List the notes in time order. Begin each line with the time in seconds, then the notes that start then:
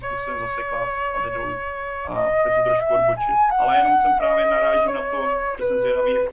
0.02 C#5
2.11 D#5
2.80 E5
3.16 G#5
3.50 F#5
4.19 D#5
4.87 C#5
5.59 B4